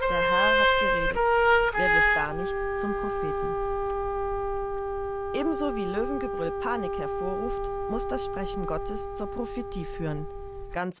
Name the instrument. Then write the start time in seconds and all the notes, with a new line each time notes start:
oboe
0.00 C5
1.15 A#4
1.73 G#4
2.27 G4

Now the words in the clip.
der Herr, hat geredet. Wer wird da nicht zum Propheten? Ebenso wie Löwengebrüll Panik hervorruft, muss das Sprechen Gottes zur Prophetie führen, ganz